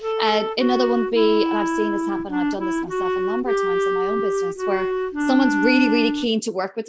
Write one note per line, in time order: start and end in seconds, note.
0.00 0.57 A4
0.57 1.12 F#4
1.12 2.26 E4
2.27 2.55 D4
2.57 2.85 E4
2.86 3.43 F#4
3.43 4.55 G4
4.55 5.12 F#4
5.12 6.26 D4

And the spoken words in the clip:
And another one be, and I've seen this happen, and I've done this myself a number of times in my own business, where someone's really, really keen to work with